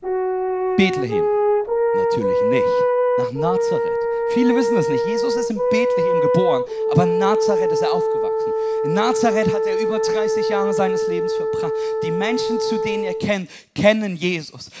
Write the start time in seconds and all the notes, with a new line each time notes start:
0.03 F#4
1.09 G#4
1.67 A#4
2.20 B4
3.35 A#4
5.55 B4
6.67 A4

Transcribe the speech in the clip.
Bethlehem. Natürlich nicht nach Nazareth. Viele wissen das nicht. Jesus ist in Bethlehem geboren, aber in Nazareth ist er aufgewachsen. In Nazareth hat er über 30 Jahre seines Lebens verbracht. Die Menschen, zu denen er kennt, kennen Jesus.